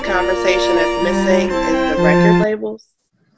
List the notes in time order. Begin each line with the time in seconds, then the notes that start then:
0.00 A#3 F4 D5 A#5
1.00 G3
1.48 C4 E4 C5 A5
1.72 G5
1.97 F3 F4 A5